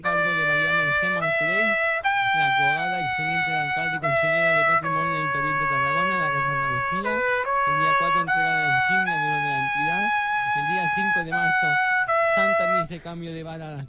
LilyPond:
\new Staff \with { instrumentName = "trumpet" } { \time 4/4 \tempo 4 = 149 d''2. e''4~ | e''4 g''2 fis''4~ | fis''2 e''2 | cis''1~ |
cis''4. b'4 cis''4.~ | cis''8 fis''2 gis''4.~ | gis''1 | fis''2 e''2 | }